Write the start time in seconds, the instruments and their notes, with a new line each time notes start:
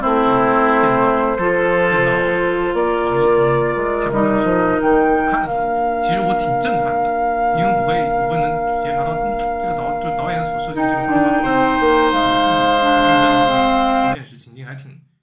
0.00 bassoon A3, clarinet C4, oboe E4, flute C5
1.37 bassoon F3, clarinet F4, oboe A4
2.73 bassoon A#3, oboe A#4, flute D5
3.76 bassoon G#3
4.11 bassoon G3, clarinet D#4, flute D#5
4.44 bassoon F3
4.81 bassoon D#3, flute G5
5.46 bassoon A#3, clarinet D4, flute F5
10.74 clarinet D#4, bassoon D#4, flute G5
11.09 bassoon D4
11.43 bassoon C4, oboe C5
11.80 bassoon A#3
12.11 bassoon G#3, flute F5
12.82 clarinet D4
13.47 clarinet C4